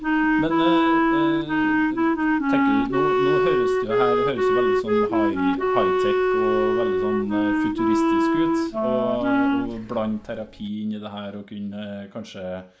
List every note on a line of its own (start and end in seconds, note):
0.00 0.47 D#4
0.47 1.43 E4
1.45 1.93 D#4
1.93 2.15 E4
2.15 2.39 D#4
2.39 2.87 C#4
2.89 3.86 F#4
3.86 4.33 G#4
4.33 4.82 F#4
4.84 5.08 G#4
5.09 5.31 E4
5.31 5.56 C#4
5.57 7.25 F#4
7.25 7.74 D#4
7.74 8.70 E4
8.70 9.18 A3
9.19 9.67 C#4